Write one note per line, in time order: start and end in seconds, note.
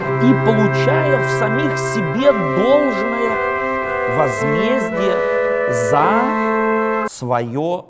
0.00 2.16 C3
0.00 2.20 E4
0.00 2.17 G4
0.00 2.19 C5
2.16 3.25 C4
2.16 4.37 G4
2.16 4.90 C5
2.22 7.08 E5
3.31 3.56 B3
3.56 3.83 C4
3.83 4.38 B3
4.37 4.93 A3
4.37 4.91 A4
4.91 6.02 G#3
4.91 6.00 B4
4.91 6.02 D5
6.00 7.08 A3
6.00 7.08 A4
6.00 7.08 C5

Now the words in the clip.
и получая в самих себе должное возмездие за свое